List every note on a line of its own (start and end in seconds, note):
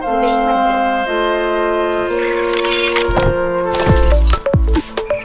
0.00 0.54 A3
0.00 1.06 C4
0.00 2.59 C5
0.00 1.05 F5
0.54 1.06 G#3
1.06 2.07 A3
1.06 4.16 F4
1.06 2.09 D#5
2.07 3.11 A#3
2.07 3.13 C#5
2.62 3.64 A#4
3.13 4.17 F3
3.13 4.16 C5
3.64 4.16 A4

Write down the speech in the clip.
e vem com a gente.